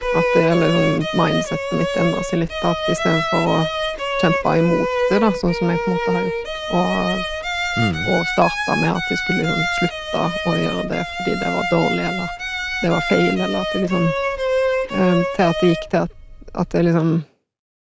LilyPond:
\new Staff \with { instrumentName = "violin" } { \time 4/4 \tempo 4 = 121 b'4 cis''4 dis''4 cis''4~ | cis''4 dis''4 e''4 dis''4 | cis''4 b'2 ais'4~ | ais'4 dis''2 f''4 |
fis''4 gis''4 fis''4 f''4 | dis''2 f''2~ | f''4 fis''4 f''4 dis''4 | cis''4 c''4 cis''4 dis''4 | }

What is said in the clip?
At det eller liksom mindsettet mitt endrer seg litt, at istedenfor å kjempe imot det, da, sånn som jeg på en måte har gjort, og Mm. og starta med at jeg skulle liksom slutte å gjøre det fordi det var dårlig, eller det var feil, eller at det liksom eh, Til at det gikk til at, at jeg liksom